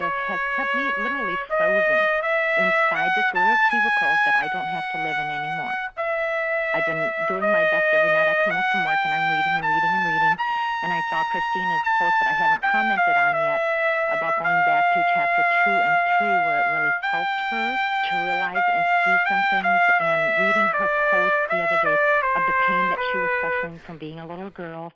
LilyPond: \new Staff \with { instrumentName = "trumpet" } { \time 4/4 \tempo 4 = 81 cis''2 dis''4 e''4 | fis''8 a''8 gis''4 fis''2 | e''2 dis''4. fis''8 | g''4 a''4 ais''2 |
a''4 g''8 f''8 e''4. f''8~ | f''2. g''4~ | g''4 f''4 g''8 f''8 e''4 | d''4 e''8 d''8 c''4 b'4 | }